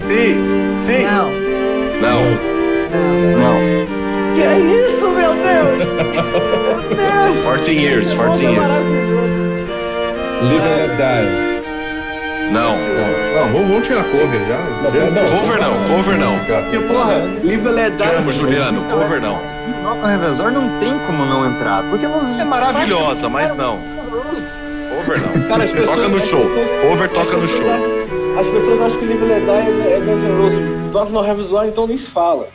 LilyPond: <<
  \new Staff \with { instrumentName = "violin" } { \time 4/4 \tempo 4 = 62 g'4 d''2 c''4 | ais'4 c''4 d''4 dis''4 | c''2 d''8 dis''8 f''4 | g''4 fis''4 g''4 fis''4 |
e''2 fis''2~ | fis''1~ | fis''2 e''4 d''4 | cis''4 b'4 a'4 gis'4 | }
  \new Staff \with { instrumentName = "violin" } { \time 4/4 d'4 g'4 f'8 g'8 a'4 | g'4 f'2 g'4 | f'2. ais'4~ | ais'4 c''4 g'4 fis'4 |
b'4 a'2.~ | a'1~ | a'2. b'4 | e'4 fis'4 e'8 dis'8 e'4 | }
  \new Staff \with { instrumentName = "viola" } { \time 4/4 ais4. c'8 d'8 e'8 f'8 dis'8 | d'4 c'4 ais8 a8 ais4 | a2 ais4. f'8 | dis'2 d'2~ |
d'4 cis'4 d'2~ | d'1~ | d'2 e'4 fis'8 gis'8 | a'4 fis4 b2 | }
  \new Staff \with { instrumentName = "cello" } { \time 4/4 g4. a8 ais4 f4 | g4 a4 ais4 dis4 | f2 ais8 c'8 d'4 | dis'4 a4 ais4 a4 |
g4 a4 d2~ | d1~ | d4 d'4 cis'4 b4 | a4 dis4 b,4 e4 | }
>>